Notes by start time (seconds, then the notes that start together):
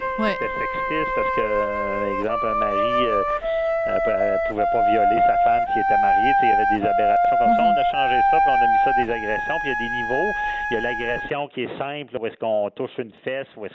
0.00 C5
2.26 D5
3.40 E5
4.55 F5
5.64 G5
6.80 F5
7.91 G5
9.07 G#5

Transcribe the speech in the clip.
Ouais. étaient sexistes parce que, euh, exemple, un mari euh, euh, elle pouvait pas violer sa femme s'il était marié. Tu sais, il y avait des aberrations comme ça. Mhm. On a changé ça, puis on a mis ça des agressions. Puis il y a des niveaux. Il y a l'agression qui est simple, où est-ce qu'on touche une fesse, où est-ce